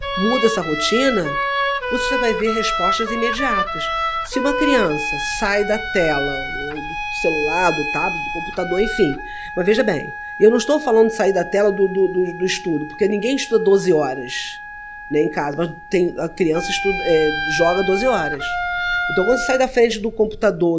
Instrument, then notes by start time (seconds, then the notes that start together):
oboe
0.01 C#5
0.60 E5
1.24 C#5
1.81 B4
2.45 E5
3.05 C#5
3.37 D5
3.66 E5
4.32 B4
4.89 G#5
5.52 F#5
6.75 G#5
8.57 F#5
9.16 G#5
16.53 G5
18.38 F5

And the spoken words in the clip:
muda essa rotina, você vai ver respostas imediatas. Se uma criança sai da tela, do celular, do tablet, do computador, enfim. Mas veja bem, eu não estou falando de sair da tela do, do, do, do estudo, porque ninguém estuda 12 horas. Nem em casa, mas tem, a criança estuda, é, joga 12 horas. Então, quando você sai da frente do computador,